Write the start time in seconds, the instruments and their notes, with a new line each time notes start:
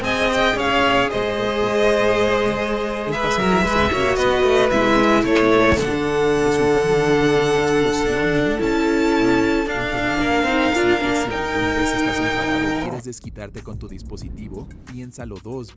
0.00 cello C4, viola G#4, violin D#5 G#5
0.31 violin G5
0.55 cello C#4, violin C#5 F5
1.10 cello G#3, violin C5 D#5
3.11 violin B4 E5
3.36 cello F#3, violin A#4
3.62 cello G#3, violin B4
3.90 cello A#3, viola F#4, violin C#5
4.16 cello B3, violin B4 D#5
4.43 cello A3
4.70 cello G#3, viola E4, violin E5
5.22 cello A3, violin A4 C#5
5.77 cello D3, viola D4, violin F#5
8.05 cello D4
8.58 cello C#4, viola E4, violin A5
9.65 cello D4, viola D4, violin F5
10.18 cello A#3, violin A#4
10.43 cello C4, viola D#4
10.74 cello D4, viola F4
10.99 cello A#3, viola D4
11.28 cello D#4, viola D#4, violin G5